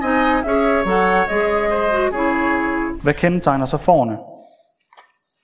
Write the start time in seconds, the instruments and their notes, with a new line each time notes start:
0.00 bassoon C4, clarinet D#4, oboe D#5, flute G#5
0.42 bassoon C#4, clarinet G#4, oboe C#5, flute E5
0.84 bassoon F#3, clarinet A4, flute F#5
1.27 bassoon G#3, clarinet G#4, flute D#5
1.69 oboe C5
1.90 clarinet F#4
2.11 bassoon C#3, clarinet E4, oboe G#4, flute C#5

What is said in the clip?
Hvad kendetegner så forne?